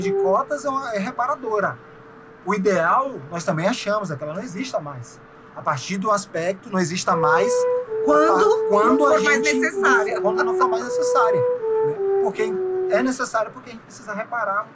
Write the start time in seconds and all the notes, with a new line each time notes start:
0.00 G4
0.35 A4
7.10 B4
7.88 A4
9.72 G4
10.08 F#4
10.84 B4
11.59 A4
11.95 G4
12.34 F#4